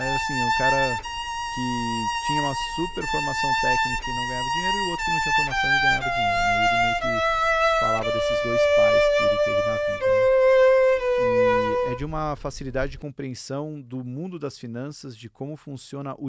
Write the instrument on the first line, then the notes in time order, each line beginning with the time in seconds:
violin
0.00 A5
1.03 A#5
3.01 A5
4.02 A#5
4.98 A5
5.50 G5
6.01 F5
7.01 E5
8.02 D5
10.00 C5
10.99 B4